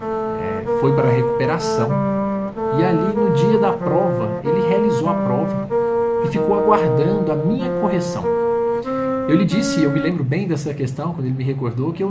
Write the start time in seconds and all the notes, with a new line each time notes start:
0.00 A3
0.65 A#3
1.58 A3
1.87 G3
2.55 A3
3.14 A#3
3.79 F3
4.43 A#3
5.03 G3
5.69 A#3
6.32 D#3
7.58 F3
8.21 A#3
8.83 C4
9.49 C#4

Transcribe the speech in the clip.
é, foi para a recuperação. E ali no dia da prova, ele realizou a prova e ficou aguardando a minha correção. Eu lhe disse, eu me lembro bem dessa questão, quando ele me recordou, que eu